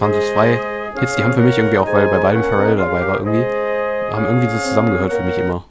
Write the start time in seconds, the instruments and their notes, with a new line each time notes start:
0.00 tuba G#3, trombone G#4, horn C5, trumpet D#5
0.94 tuba C#4, horn C#5, trumpet F5
1.15 tuba C4
1.37 tuba A#3, trombone A#4, trumpet F#5
1.81 tuba G#3, trombone D#4, horn C5, trumpet G#5
2.30 tuba A#3, trombone C#4, horn A#4, trumpet F#5
2.55 tuba C4, trombone D#4
2.76 tuba C#4, trombone F4, horn G#4, trumpet F5
2.99 trombone G4, horn A#4
3.22 tuba G#3, trombone G#4, horn C5, trumpet D#5
4.12 tuba C#4, horn C#5, trumpet F5
4.63 tuba C4
5.07 tuba A#3, trombone A#4, trumpet F#5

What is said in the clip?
waren so zwei Hits, die haben für mich irgendwie auch, weil bei beidem Pharrell dabei war, irgendwie, haben irgendwie so zusammengehört für mich immer.